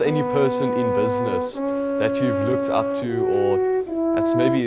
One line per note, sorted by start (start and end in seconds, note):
0.03 1.52 B3
1.52 3.06 C#4
3.08 3.85 F#4
3.86 4.62 E4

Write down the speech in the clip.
any person in business that you've looked up to or that's maybe